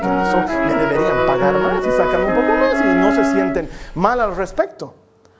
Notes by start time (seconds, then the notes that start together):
0.00 F#3 C#4 A#4 F#5
0.25 D#4
0.46 C#3 E4 G#4 E5
0.71 A#4
0.90 D#3 F#4 B4 D#5
1.14 E3
1.35 F#3 A#4 C#5
1.81 B3 B4 D#5
2.25 C4 D#4 G#4
2.69 C#4 E5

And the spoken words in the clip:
que le sobra, me deberían pagar más y sacan un poco más y no se sienten mal al respecto.